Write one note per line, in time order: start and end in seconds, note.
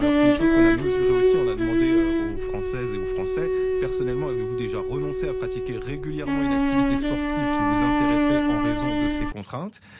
0.00 0.39 D4
0.39 0.78 E4
0.79 1.57 F#4
1.57 2.35 E4
2.35 6.24 F#4
6.24 7.01 C#4
7.01 9.32 D4